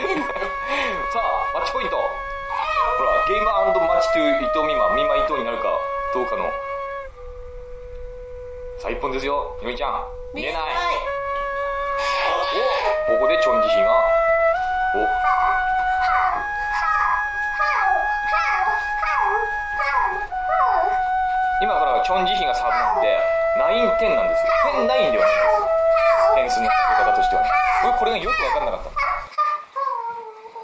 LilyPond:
\new Staff \with { instrumentName = "flute" } { \time 4/4 \tempo 4 = 68 cis''2. dis''4 | e''4 dis''4 cis''2 | b'1~ | b'8 cis''2 dis''4 e''8~ |
e''8 fis''2 gis''4.~ | gis''2. fis''4~ | fis''2 e''2 | dis''4 e''4 fis''2 | }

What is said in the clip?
1点 さあ、マッチポイント。ほら、ゲームマッチと伊藤美誠、美誠伊藤になるかどうかの。さあ、一本ですよ。みのりちゃん。見えない。おここでチョンジヒが、お今からチョンジヒがサーブなんで、9点なんですよ。10、9ではないんですよ。点数のかけ方としてはね。これこれがよくわかんなかったの。